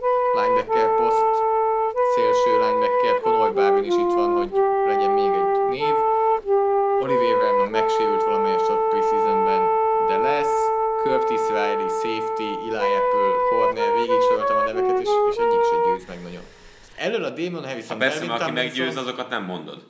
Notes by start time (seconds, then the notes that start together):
0.00 B4
0.66 A4
1.93 B4
3.20 A4
3.52 G4
3.82 F4
4.49 G4
5.76 A4
6.43 G4
7.05 B4
7.70 A4
12.78 B4
13.75 A#4
14.06 B4
14.37 C#5
14.71 F#4
15.02 G#4
15.35 A#4